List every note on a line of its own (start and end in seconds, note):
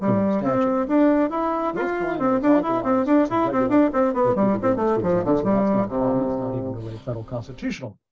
0.00 0.43 G3
0.43 0.86 C4
0.88 1.30 D4
1.30 1.73 E4
1.75 2.18 F4
2.18 2.40 C4
2.41 2.62 D4
2.62 2.83 E4
2.83 3.05 C4
3.05 3.27 D4
3.30 3.51 E4
3.52 3.68 C4
3.68 3.90 D4
3.92 4.13 C4
4.13 4.35 B3
4.35 4.57 G3
4.62 4.75 C4
4.75 4.97 A3
5.02 5.24 F3
5.24 5.43 D3
5.43 5.87 G3
5.88 6.75 C3